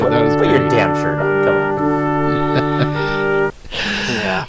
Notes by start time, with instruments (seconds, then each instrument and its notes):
0.00 tuba D3, trombone D4, horn F#4, trumpet A4
1.16 tuba G3, horn G4, trumpet A#4
1.76 tuba D3, horn F#4, trumpet A4
2.92 tuba G3, horn G4, trumpet A#4